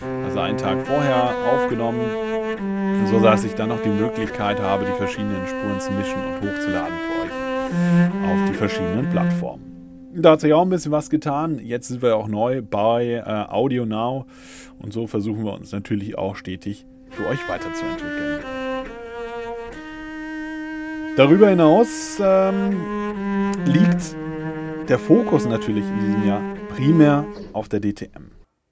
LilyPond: \new Staff \with { instrumentName = "cello" } { \time 4/4 \tempo 4 = 70 c4 c'8 b8 a4 g4 | a4 b4 c'4. d'8 | e'8 c'8 f8 g8 a8 f8 c'4~ | c'1~ |
c'1 | f'8 e'8 d'8 c'8 ais4 dis'4~ | dis'2 ais8 gis8 g8 f8 | dis4 gis4 g4 gis4 | }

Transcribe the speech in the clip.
also einen Tag vorher aufgenommen, so dass ich dann noch die Möglichkeit habe, die verschiedenen Spuren zu mischen und hochzuladen für euch auf die verschiedenen Plattformen. Da hat sich auch ein bisschen was getan. Jetzt sind wir auch neu bei äh, Audio Now und so versuchen wir uns natürlich auch stetig für euch weiterzuentwickeln. Darüber hinaus ähm, liegt der Fokus natürlich in diesem Jahr primär auf der DTM.